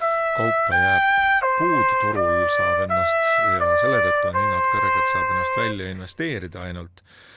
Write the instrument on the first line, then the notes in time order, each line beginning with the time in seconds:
trumpet
0.00 E5
0.71 G5
1.42 C5
2.15 D5
2.88 E5
3.59 D5
4.33 C5